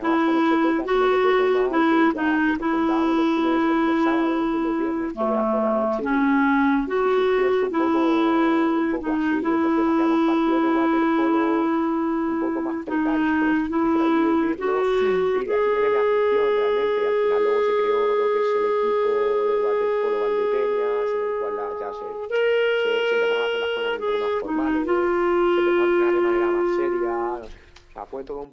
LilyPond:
\new Staff \with { instrumentName = "clarinet" } { \time 4/4 \tempo 4 = 70 e'4 fis'4 e'8 dis'8 e'4~ | e'2 a4 cis'4 | fis'4 e'4. dis'8 e'4~ | e'2. dis'4 |
e'4 fis'4 gis'2~ | gis'1~ | gis'2 ais'2 | gis'8 dis'8 f'2. | }